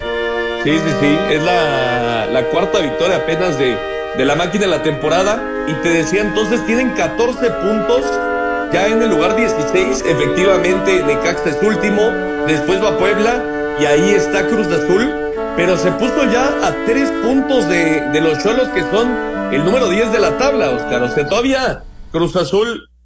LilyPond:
<<
  \new Staff \with { instrumentName = "clarinet" } { \time 4/4 \tempo 4 = 90 d''4 dis''4 d''4 dis''4~ | dis''1 | gis''2. e''4 | f''4 e''2 d''4 |
e''4 fis''2 e''4 | fis''2. e''4~ | e''2 fis''2~ | fis''4 e''2 fis''4 | }
  \new Staff \with { instrumentName = "viola" } { \time 4/4 ais'1~ | ais'1 | gis'8 ais'8 c''2 gis'4~ | gis'4 a'4. g'8 fis'4 |
b'8 a'2.~ a'8~ | a'1~ | a'1 | b'2 a'2 | }
  \new Staff \with { instrumentName = "cello" } { \time 4/4 f'4 g'4 f'4 g'4~ | g'2.~ g'8 f'8 | dis'2. cis'4 | d'2 cis'4 d'4~ |
d'8 cis'8 d'2~ d'8 cis'8 | d'2. cis'4 | d'4 e'4 d'2~ | d'2 cis'4 a4 | }
  \new Staff \with { instrumentName = "bassoon" } { \time 4/4 ais4 g4 ais4 dis4~ | dis2. dis'8 cis'8 | c'4 gis2 cis'4 | b4 a2 b8 a8 |
g8 a8 d8 e8 fis8 d8 a4 | d2. a4 | b4 cis'4 d'4. cis'8 | b8 a8 g4 a4 d4 | }
>>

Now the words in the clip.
Sí, sí, sí, es la, la cuarta victoria apenas de, de la máquina de la temporada, y te decía entonces, tienen 14 puntos ya en el lugar 16, efectivamente Necaxa es último, después va Puebla, y ahí está Cruz Azul pero se puso ya a tres puntos de, de los Cholos que son el número 10 de la tabla, Oscar. O sea, todavía Cruz Azul,